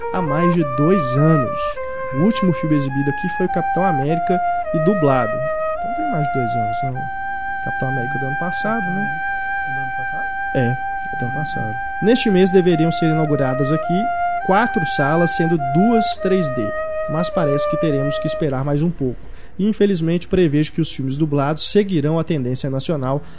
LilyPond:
\new Staff \with { instrumentName = "flute" } { \time 4/4 \tempo 4 = 104 ais'8 c''8 d''4 dis''8 d''8 c''4~ | c''4 gis''4 g''4 f''4 | dis''2 f''2 | g''1~ |
g''1~ | g''2 f''4 dis''4 | f''4 g''2 f''4 | dis''2 d''4 dis''4 | }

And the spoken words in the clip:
há mais de dois anos. O último filme exibido aqui foi o Capitão América e dublado. Então tem mais de dois anos, não. Capitão América do ano passado, né? Do ano passado? É, é do ano passado. Neste mês deveriam ser inauguradas aqui quatro salas, sendo duas 3D, mas parece que teremos que esperar mais um pouco. E infelizmente prevejo que os filmes dublados seguirão a tendência nacional